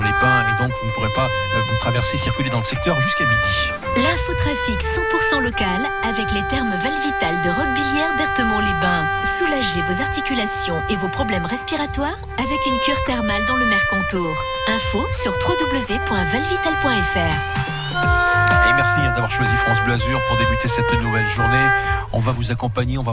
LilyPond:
\new Staff \with { instrumentName = "oboe" } { \time 4/4 \tempo 4 = 87 g'4 c''2. | d''4. c''8 b'4 a'4 | g'1~ | g'1~ |
g'2 c''4 d''4~ | d''8 c''4. b'4 g'4~ | g'2 f'2 | g'4 c''4 ais'8 gis'8 g'4 | }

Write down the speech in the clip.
Lépin et donc vous ne pourrez pas euh, traverser, circuler dans le secteur jusqu'à midi. L'infotrafic 100% local avec les termes Valvital de Roquebillière Berthemont-les-Bains. Soulagez vos articulations et vos problèmes respiratoires avec une cure thermale dans le Mercantour. Info sur www.valvital.fr. Et merci hein, d'avoir choisi France Bleu Azur pour débuter cette nouvelle journée. On va vous accompagner, on va